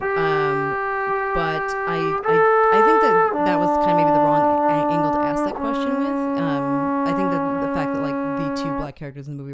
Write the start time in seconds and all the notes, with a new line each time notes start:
0.00 G4
2.23 A4
3.32 D4
5.57 C#4